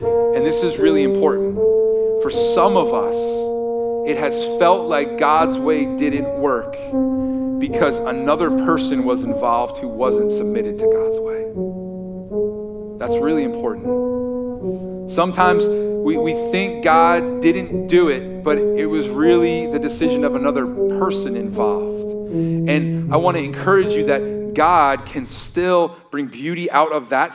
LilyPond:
\new Staff \with { instrumentName = "tuba" } { \time 4/4 \tempo 4 = 78 ais4 g4 a4 ais4~ | ais2. c'4 | cis'4 c'4 ais4 c'4 | cis'4 gis4 a4 fis4 |
gis4 ais4 b4 fis4 | gis4 ais4 b4 fis4 | gis4 ais4 b4 g4 | gis4 e4 cis4 gis4 | }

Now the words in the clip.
and this is really important. For some of us, it has felt like God's way didn't work because another person was involved who wasn't submitted to God's way. That's really important. Sometimes we, we think God didn't do it, but it was really the decision of another person involved. And I want to encourage you that God can still bring beauty out of that